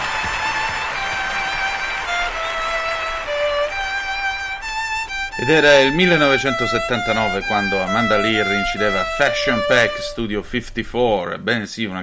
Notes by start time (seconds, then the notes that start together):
0.00 A5
0.93 G5
2.05 F5
2.33 E5
3.26 D5
3.69 G5
4.61 A5
5.08 G5
5.31 A5
6.00 G5
6.45 E5
6.93 F5
7.40 G5
7.86 E5
8.32 F5
8.76 E5
9.23 D5